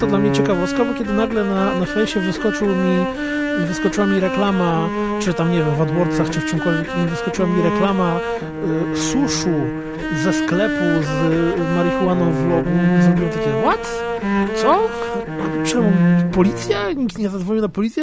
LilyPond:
\new Staff \with { instrumentName = "cello" } { \time 4/4 \tempo 4 = 114 cis4 cis'4 c'8 ais8 c'8 d'8 | dis'8 d'8 c'4 d'4 dis'8 d'8 | c'8 ais8 gis4 ais4 dis4 | dis'8 d'8 c'8 ais8 gis4 ais4 |
dis2. dis'4 | d'4 c'8 ais8 c'4 c4 | f4 a4 ais4 g8 a8 | ais4 dis4 f4 ais,4 | }